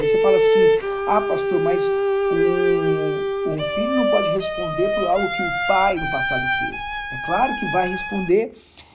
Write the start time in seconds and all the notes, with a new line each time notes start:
0.00 A4
0.80 G4
3.58 D5
4.39 D#5
5.15 F5
5.96 G5
6.71 G#5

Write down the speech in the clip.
Aí você fala assim: "Ah, pastor, mas um, um filho não pode responder por algo que o pai no passado fez". É claro que vai responder.